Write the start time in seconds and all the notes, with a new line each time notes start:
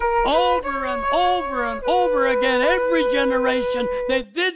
0.00 A#4
0.32 B4
0.63 C#5
1.82 B4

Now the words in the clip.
over and over and over again, every generation, they did